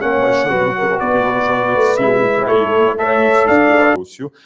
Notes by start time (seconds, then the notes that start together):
0.00 A#3 C#4 C#5 F#5
0.48 F#3 F#4 B4
0.77 A#4
0.99 B3 B4 D5
1.75 A3
1.96 G#3 E4 E5
2.47 A3 A4 C#5
2.98 A4 C#5 E5
3.47 D4 D5 F5